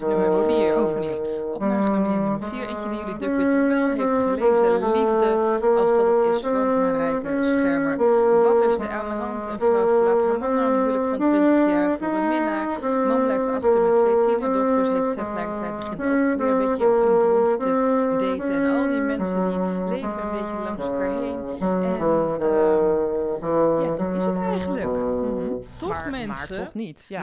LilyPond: \new Staff \with { instrumentName = "bassoon" } { \time 4/4 \tempo 4 = 75 dis2 g4 gis4 | cis'4 c'8 ais8 a4 ais4 | c'4 cis'4 ais4 gis4 | ais4 c'4 d'4 dis'4 |
c'4 ais4 c'4 gis4 | cis'8 c'8 ais4 c'4 cis'4 | fis4 gis4 cis4 fis8 e8 | dis4~ dis16 e8. fis4 b,4 | }